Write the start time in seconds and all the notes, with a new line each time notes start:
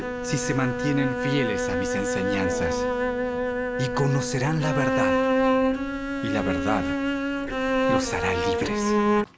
0.00 B3
4.60 C4
5.74 C#4
7.50 C4
8.03 A#3
8.67 G#3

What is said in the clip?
si se mantienen fieles a mis enseñanzas y conocerán la verdad, y la verdad los hará libres.